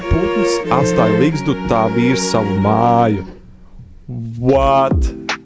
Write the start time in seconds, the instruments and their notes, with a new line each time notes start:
0.00 cello A#3, viola F4, violin A#4 C#5
0.62 cello F3, viola D#4, violin A4 C5
1.30 cello F#3, viola C#4, violin A#4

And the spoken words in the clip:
putns atstāja līgstu tā vīrs savu māju. What?